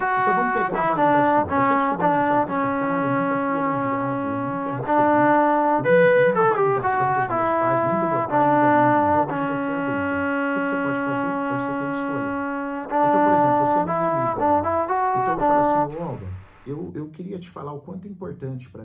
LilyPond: \new Staff \with { instrumentName = "trombone" } { \time 4/4 \tempo 4 = 121 fis'4. e'8 d'4 cis'4 | d'4 cis'2.~ | cis'4.~ cis'16 d'2 b'16~ | b'8. a'8 g'8 fis'4 e'4~ e'16~ |
e'8. d'2 cis'4~ cis'16~ | cis'1~ | cis'2 d'2 | e'4 d'8 e'8 fis'4 d'4 | }